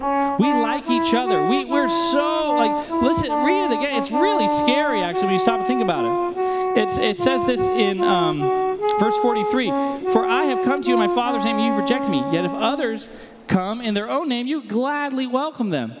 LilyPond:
\new Staff \with { instrumentName = "saxophone" } { \time 4/4 \tempo 4 = 147 cis'4 d'4 e'4 fis'4 | e'2 d'4 e'4 | d'4. cis'8 d'2~ | d'8 fis'2 f'4 fis'8~ |
fis'4. f'4 fis'4 f'8~ | f'8 fis'4 gis'2 cis'8~ | cis'8 fis'2 f'4 cis'8~ | cis'1 | }